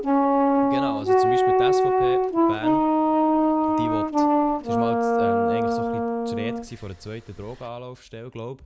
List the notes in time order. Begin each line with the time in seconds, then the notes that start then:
0.00 C#4
1.02 F#4
2.30 E4
2.58 D#4
4.10 D4
4.61 A#3